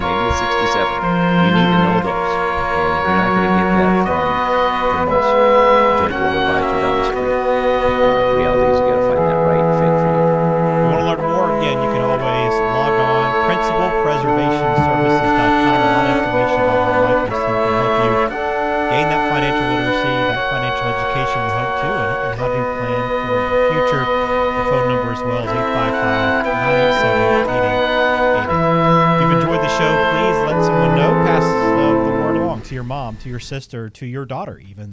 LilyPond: <<
  \new Staff \with { instrumentName = "oboe" } { \time 4/4 \tempo 4 = 59 cis''4 c''4 cis''2 | dis''4 e''4 fis''8 e''8 dis''4~ | dis''4 e''2. | cis''2 fis''2~ |
fis''4 e''4 fis''2~ | fis''2 dis''2~ | dis''4 e''8 fis''8 g''4 fis''4 | e''4 c''4 b'8 a'4. | }
  \new Staff \with { instrumentName = "saxophone" } { \time 4/4 ais'4. a'8 ais'2 | b'2 fis'2~ | fis'4 gis'2 b'4 | a'1 |
b'4 cis''4 a'4. b'8 | cis''2 b'2~ | b'4 a'4 b'2~ | b'4 a'4 gis'4 e'4 | }
  \new Staff \with { instrumentName = "trombone" } { \time 4/4 f'2. fis'4~ | fis'4 b4 cis'4 b4~ | b2. e'4~ | e'2 d'2~ |
d'4 e'4 d'4 fis'4~ | fis'1~ | fis'4 e'2 dis'4 | e'2 d'8 c'4. | }
  \new Staff \with { instrumentName = "cello" } { \time 4/4 ais4 f4 ais4 fis4 | b4 gis4 ais4 b4 | b,4 e2 gis4 | a2 d4 d'8 cis'8 |
b4 a4 d'2 | ais2 b2~ | b4 c'4 b8 a8 b4 | e4 a4 e4 a,4 | }
>>